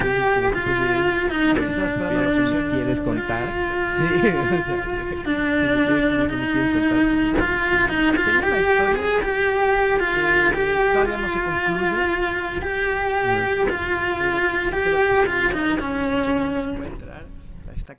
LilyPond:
\new Staff \with { instrumentName = "cello" } { \time 4/4 \tempo 4 = 114 g'4 f'4. dis'8 d'4~ | d'2 f'2~ | f'2 d'2 | dis'2 f'4 dis'8 f'8 |
g'4 gis'8 g'4. f'4 | g'4 f'2. | g'2 f'2 | g'4 f'8 dis'8 cis'2 | }